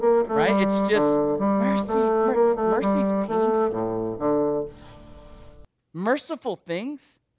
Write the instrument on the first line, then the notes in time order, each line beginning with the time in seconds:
bassoon
0.00 A#3
0.28 A3
0.45 G3
0.92 D3
1.38 G3
1.87 A3
2.33 A#3
2.55 A3
2.81 G3
3.27 A3
3.70 A2
4.19 D3